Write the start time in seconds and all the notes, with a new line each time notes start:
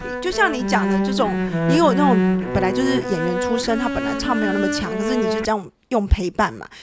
0.00 B3
0.31 A3
0.59 G3
1.24 F#3
1.51 E3
1.80 F#3
2.44 B2
3.02 B3
3.66 C#4
4.23 D4
4.83 A3